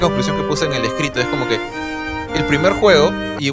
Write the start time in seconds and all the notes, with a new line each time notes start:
0.00 G3 G4 B4 D5
0.54 C4 C5 D#5
1.12 D4 F4 A#4 F5
1.69 D#4 G5
2.26 A#3 D4 F5
2.53 G#3
2.80 G3 D#4 D#5